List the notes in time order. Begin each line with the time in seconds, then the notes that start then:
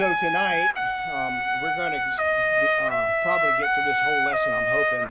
0.00 G#5
0.75 F#5
2.17 D#5
2.90 E5
3.62 F#5
4.32 D#5